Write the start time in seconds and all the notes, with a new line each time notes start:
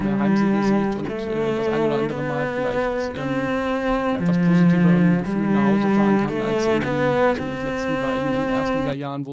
0.00 G3
1.08 A3
2.10 B3
3.16 C4
4.19 F3
5.24 G3
6.29 A3
6.84 B3
7.38 C4